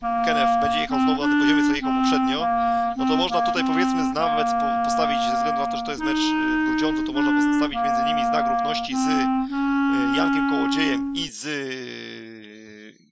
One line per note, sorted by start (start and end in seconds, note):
0.01 0.89 A#3
0.89 1.18 C4
1.19 1.78 D4
1.79 2.37 C4
2.37 2.95 A#3
2.95 3.25 C4
3.28 3.55 A#3
3.55 4.15 C4
4.17 5.95 A#3
5.97 7.11 D#4
7.11 7.70 D4
7.71 8.89 A#3
8.89 9.48 C4
9.48 11.26 C#4